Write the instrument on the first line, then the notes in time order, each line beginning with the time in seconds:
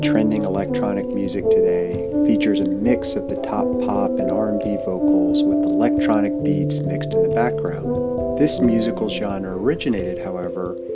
tuba
0.00 D4
0.34 C#4
0.68 B3
1.43 A3
2.11 D4
2.84 C#4
3.56 B3
4.28 C#4
4.98 D4
6.39 D3
7.10 A3
7.84 B3
8.56 F#3